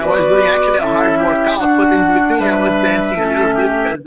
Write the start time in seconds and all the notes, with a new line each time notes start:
0.00 B3 F#4 B4 D5
0.77 C#4 E4 A4 E5
1.18 G4
1.57 D4 F#4 F#5
2.39 G3 B4 E5
3.14 A3 C#4 A4
3.54 G4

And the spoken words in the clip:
I was doing actually a hard workout. But in between, I was dancing a little bit because